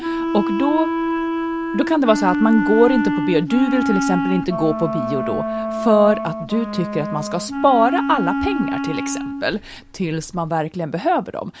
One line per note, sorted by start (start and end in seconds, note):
0.00 2.00 E4
2.01 3.46 D4
3.46 4.46 C#4
4.47 6.47 A3
6.47 7.47 G#3
7.48 9.48 C#4